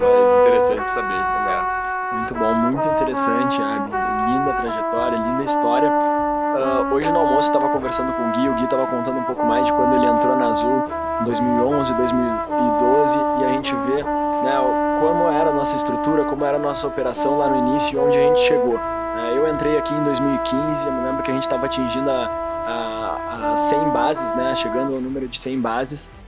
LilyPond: \new Staff \with { instrumentName = "trombone" } { \time 4/4 \tempo 4 = 77 b4 fis'2 e'8 dis'8 | cis'4 fis'4 e'4 d'4~ | d'8 cis'8 d'4 e'2 | d'2 e'8 d'8 e'4 |
d'4. cis'8 d'2~ | d'4 e'4 d'4 b4 | e'1~ | e'2 d'4 e'4 | }